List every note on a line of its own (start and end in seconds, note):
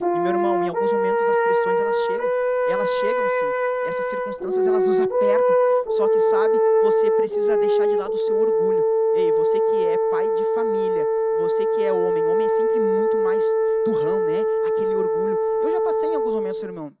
0.00 0.73 F4
0.73 2.19 A#4
2.19 4.38 B4
4.41 5.10 F#4
5.10 5.83 B4
5.85 7.30 A4
7.30 8.03 G#4
8.05 16.83 A4